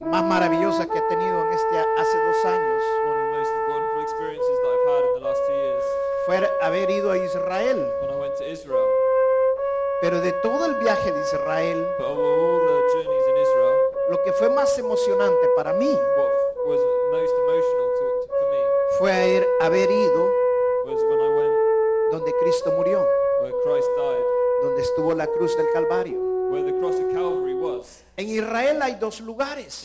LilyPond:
\new Staff \with { instrumentName = "horn" } { \time 4/4 \tempo 4 = 69 e'4 a'2.~ | a'4 b'4 cis''2~ | cis''2 c''4 cis''4~ | cis''2 b'4 c''4 |
cis''4 b'4 cis''4 b'4~ | b'4 cis''4 b'2 | a'4. b'8 cis''4 b'4~ | b'4 ais'4 fis'2 | }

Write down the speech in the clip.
más maravillosas que he tenido en este hace dos años One of the most wonderful experiences that I've had in the last two years fue haber ido a Israel. when I went to Israel. Pero de todo el viaje de Israel, But of all the journeys in Israel, lo que fue más emocionante para mí what f- was most emotional to, to, for me fue haber, haber ido was when I went donde Cristo murió, where Christ died, donde estuvo la cruz del Calvario. Where the cross of Calvary was. En Israel hay dos lugares.